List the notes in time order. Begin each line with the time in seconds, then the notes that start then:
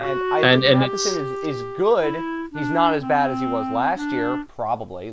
0.00 F#4
0.47 G4
1.99 E4
2.51 D4
2.98 C4
3.94 D4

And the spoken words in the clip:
and I and, think and Matheson is is good. He's not as bad as he was last year, probably,